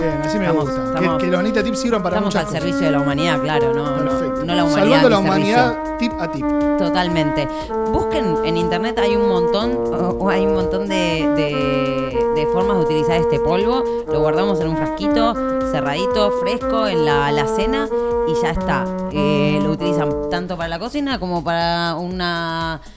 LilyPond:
\new Staff \with { instrumentName = "bassoon" } { \time 4/4 \tempo 4 = 94 dis'4 c'2 gis4 | cis'4 c'8 ais8 c'4 d'4 | dis'2 d'4 dis'4 | a2 ais4 ais,4 |
dis4 dis'8 d'8 c'4 ais4~ | ais2 dis4 dis'8 d'8 | c'4 b4 c'8 ais8 a4 | ais4 fis4 g4 d4 | }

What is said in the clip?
bien, así me Estamos- gusta. Que- estamos- que, los Anita Tips sirvan para Estamos muchas al cosas. servicio de la humanidad, claro, no, no, Perfecto. no la humanidad. Salvando la servicio. humanidad tip a tip. Totalmente. Busquen en internet, hay un montón, o- o hay un montón de, de- de formas de utilizar este polvo. Lo guardamos en un frasquito, cerradito, fresco, en la alacena y ya está. Eh, lo utilizan tanto para la cocina como para una.